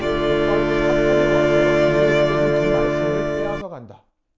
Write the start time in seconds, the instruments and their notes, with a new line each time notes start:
0.00 cello D3, viola A3, violin F4 D5